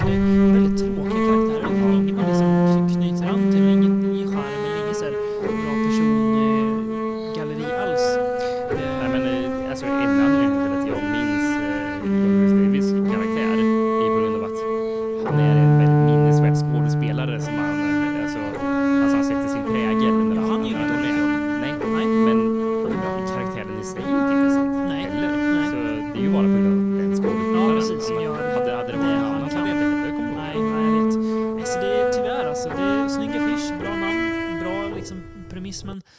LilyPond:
\new Staff \with { instrumentName = "double bass" } { \time 4/4 \tempo 4 = 55 g4 a8 g8 f4 g4 | gis4 a2 b4 | c'4 cis'4 d'4 g4 | a2 d2 |
d'4 cis'4 a4 d'4 | a4 fis4 cis'4 d'4 | g4 a4 b8 cis'8 d'4 | a4 b4 cis'8 d'8 e'4 | }